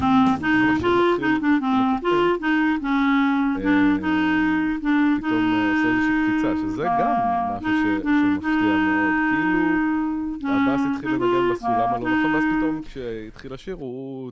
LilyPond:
\new Staff \with { instrumentName = "clarinet" } { \time 4/4 \tempo 4 = 150 c'4 dis'4 f'4 dis'8 d'8 | c'4 f'4 dis'4 cis'4~ | cis'4 d'4 dis'2 | d'4 dis'2.~ |
dis'4 ais2 dis'4 | d'4 dis'2.~ | dis'2 cis'4. dis'8 | f'4 ais4 dis'2 | }